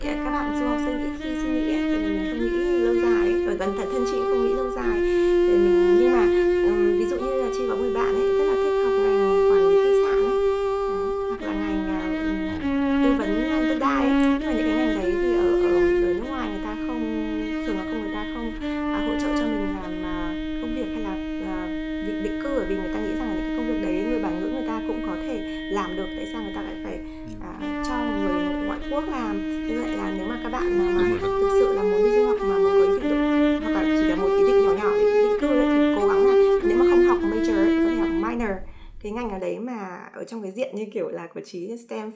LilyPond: \new Staff \with { instrumentName = "viola" } { \time 4/4 \tempo 4 = 50 d'4 dis'4 f'4 g'4 | f'2 g'2~ | g'4. dis'4 cis'8 dis'8 cis'8 | dis'8 f'4 dis'2 d'8~ |
d'8 dis'2.~ dis'8~ | dis'2. d'4 | dis'4. f'8 g'8 gis'8 g'8 d'8 | dis'8 g'8 gis'8 d'8 g'8 f'8 e'4 | }